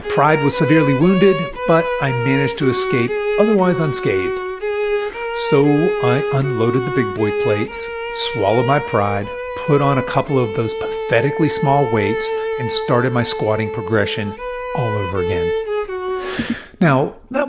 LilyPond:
\new Staff \with { instrumentName = "violin" } { \time 4/4 \tempo 4 = 117 gis'8 ais'8 b'4 cis''4 b'4 | ais'4 fis'4 gis'4 fis'4~ | fis'4 gis'4 ais'4 gis'4~ | gis'8 fis'4. gis'4 ais'4~ |
ais'2 b'2 | a'1~ | a'1 | b'4. a'4 gis'8 fis'4 | }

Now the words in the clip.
pride was severely wounded, but I managed to escape otherwise unscathed. So I unloaded the big boy plates, swallowed my pride, put on a couple of those pathetically small weights, and started my squatting progression all over again. Now, that